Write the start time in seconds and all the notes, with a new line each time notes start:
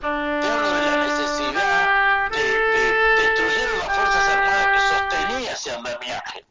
0.02 D4
1.53 G4
2.29 A4
3.87 G4